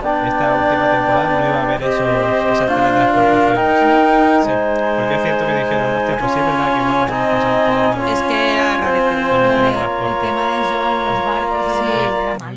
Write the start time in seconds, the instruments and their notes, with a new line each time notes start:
0.00 cello B3, trombone D4, clarinet D5, flute G5
1.79 cello C4, trombone G4, clarinet C5, flute D#5
2.67 cello D4, trombone F4, flute F5
3.13 clarinet A#4
3.54 trombone D#4, cello D#4, flute G5
4.42 cello G#3, clarinet C5, flute G#5
6.20 cello C#4, trombone F4, clarinet C#5
7.08 cello C4, trombone D#4, clarinet D#5
7.92 cello C#4, clarinet C#5
7.98 trombone F4
8.83 cello C4, clarinet C5
9.73 cello A#3, clarinet C#5, flute A#5
11.50 clarinet D5